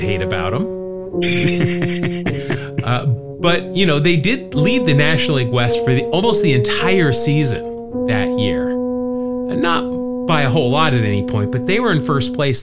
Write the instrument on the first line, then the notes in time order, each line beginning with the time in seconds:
tuba
0.00 F#3
1.12 F3
2.26 C#3
3.39 F#3
4.53 B3
5.64 A#3
6.22 G#3
6.78 A#3
7.92 B3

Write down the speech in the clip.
hate about him. uh, but you know they did lead the National League West for the almost the entire season that year. Uh, not by a whole lot at any point, but they were in first place